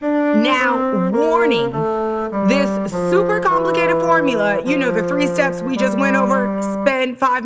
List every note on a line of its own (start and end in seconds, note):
0.01 0.58 D4
0.58 1.12 C4
1.12 1.69 A#3
1.72 2.30 A3
2.31 2.88 G3
2.91 3.47 F3
3.47 4.63 E3
4.65 5.74 F3
5.74 6.90 G3